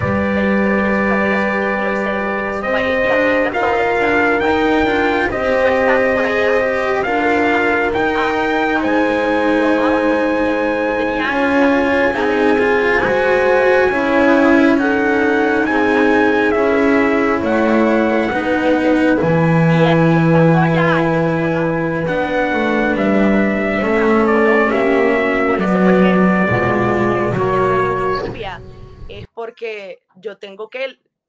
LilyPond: <<
  \new Staff \with { instrumentName = "trumpet" } { \time 4/4 \tempo 4 = 68 d''2. dis''4 | f''4 g''4 dis''2 | f''4 g''4 gis''2~ | gis''1~ |
gis''8. fis''4 gis''4 e''4 fis''16~ | fis''4.~ fis''16 gis''2~ gis''16~ | gis''4 fis''4 e''4. d''8 | e''4 d''2 cis''4 | }
  \new Staff \with { instrumentName = "horn" } { \time 4/4 b'2. c''4 | ais'2 c''2 | ais'2 c''2~ | c''8. cis''4 gis'4 c''4 cis''16~ |
cis''8. a'4 gis'2 cis''16~ | cis''8. b'2.~ b'16~ | b'2. a'4 | g'8 fis'4. f'4 fis'4 | }
  \new Staff \with { instrumentName = "cello" } { \time 4/4 g'1 | f'4 dis'8 f'8 g'4 gis'8 g'8 | f'4 dis'2.~ | dis'8. f'4 dis'8 f'8 fis'4 e'16~ |
e'8. dis'2 e'4~ e'16~ | e'8. dis'4 e'2~ e'16~ | e'4 d'2 cis'4~ | cis'4 fis4 gis4 ais4 | }
  \new Staff \with { instrumentName = "double bass" } { \time 4/4 g2. c'8 d'8 | dis'8 d'8 dis'8 d'8 c'2 | d'4 dis'4 gis2~ | gis8. cis'4 c'4 gis4 cis'16~ |
cis'4.~ cis'16 c'4 cis'4 a16~ | a8. b4 e2~ e16~ | e4 b8 a8 g4 a4 | ais4 b4 b,4 fis4 | }
>>